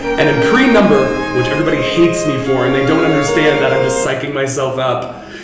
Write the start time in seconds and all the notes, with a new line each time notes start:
0.00 A#3 C#4 A#4 G5
0.80 G#3 D#4 C5 G#5
1.65 G#4 D#5
2.43 C#4 C#5 F5
3.26 A#3
3.68 C5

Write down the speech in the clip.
and in pre-number, which everybody hates me for, and they don't understand that I'm just psyching myself up.